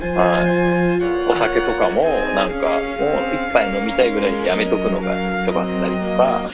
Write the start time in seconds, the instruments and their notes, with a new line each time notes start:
0.00 cello F3, viola F4, violin C5 G#5
0.99 cello A#3, violin C#5 F#5
2.00 cello C4, viola D#4, violin G#4 G#5
2.49 cello C#4, viola C#4, violin F5
2.98 cello C4
3.51 cello A#3, violin A#4
3.99 cello G#3
4.48 cello F#3, violin D#5
5.02 violin F5
5.50 viola C4, violin D#5
6.00 viola A#3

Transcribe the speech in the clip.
はい。お酒とかも、なんか、もう一杯飲みたいぐらいでやめとくのが良かったりとか。